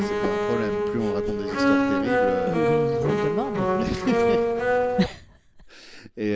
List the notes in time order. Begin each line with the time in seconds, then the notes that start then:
0.00 G#3
1.54 C#4
2.05 B3
2.53 A#3
3.07 G#3
3.56 F#3
4.08 A#3
4.58 B3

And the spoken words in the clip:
c'est pas un problème. Plus on raconte des histoires terribles. euh, Et- mais ils en demandent, oui. Et